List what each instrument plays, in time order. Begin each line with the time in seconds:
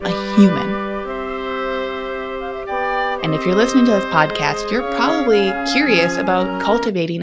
0.00 bassoon G3, clarinet G4, oboe B4, flute D5
1.03 bassoon C4, oboe C5, flute E5
2.40 flute F5
2.52 flute E5
2.66 bassoon B3, oboe D5, flute G5
3.18 bassoon C4, oboe C5, flute D#5
4.24 bassoon G#3, clarinet G#4
4.76 bassoon C#4, oboe C#5, flute F5
5.30 bassoon C#3, clarinet C#4, oboe G#4
5.82 bassoon F3, flute G#5
6.36 bassoon F#3, oboe A#4, flute A#5
6.65 bassoon A#3